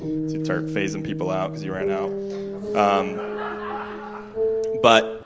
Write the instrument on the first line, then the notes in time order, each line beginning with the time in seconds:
tuba
0.00 D#3
1.78 G3
2.60 G#3
4.34 A3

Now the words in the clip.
so you start phasing people out because you ran out. Um, but